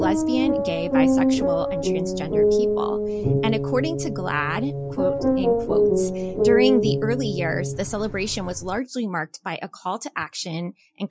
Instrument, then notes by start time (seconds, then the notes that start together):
tuba
0.00 D#4
0.45 C#4
0.91 C4
1.39 C#4
1.83 F#3
2.31 G#3
3.24 C#3
4.96 C#4
5.22 C4
5.43 A#3
5.69 G#3
5.88 F#3
6.37 G#3
6.83 C#3